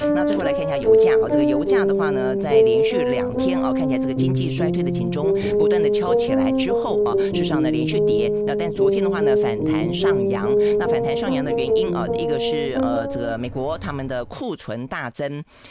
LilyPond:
\new Staff \with { instrumentName = "tuba" } { \time 4/4 \tempo 4 = 144 d'4 cis'4 a4 d'4 | g2 a4 b4 | c'2 c4 f4~ | f8 g8 gis4. ais8 c'4 |
ais8 gis8 g8 f8 dis4 gis4~ | gis4 g4 gis4 dis8 f8 | g4 gis4 ais4 c'8 ais8 | a8 f8 ais4. c'8 cis'4 | }